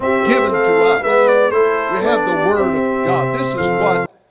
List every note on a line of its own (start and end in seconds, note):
0.00 0.24 C4
0.00 0.99 C4
0.00 0.50 G4
0.00 0.52 E5
0.25 0.48 B3
0.48 0.99 A3
0.48 1.00 A4
0.48 1.03 F5
1.00 1.51 G#3
1.00 1.52 B3
1.00 1.50 B4
1.00 1.28 E5
1.28 1.51 D5
1.50 2.00 A3
1.50 2.03 E4
1.50 2.26 A4
1.50 2.02 C5
2.00 2.51 B3
2.00 2.55 D4
2.00 2.55 D5
2.26 3.53 G4
2.55 4.06 C4
2.55 3.06 C4
2.55 3.57 E5
3.06 3.56 C3
3.56 4.06 F3
3.56 4.06 A4
3.56 4.06 F5